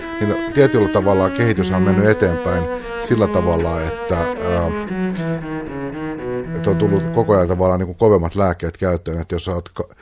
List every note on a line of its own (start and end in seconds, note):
0.00 0.51 E4
0.51 1.02 D#4
1.02 1.54 C#4
1.55 2.05 F#3
2.05 2.82 B3
2.82 3.08 A#3
3.08 3.59 G#3
3.62 4.14 A#3
4.14 4.36 B3
4.36 4.61 A3
4.61 4.87 G#3
4.89 5.15 F#3
5.16 5.41 E3
5.41 5.67 D#3
5.68 5.93 C#3
5.93 6.18 D#3
6.18 6.44 B2
6.45 7.48 E3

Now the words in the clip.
niin tietyllä tavalla kehitys on mennyt eteenpäin sillä tavalla, että, ää, että on tullut koko ajan tavallaan niin kuin kovemmat lääkkeet käyttöön, että jos, oot,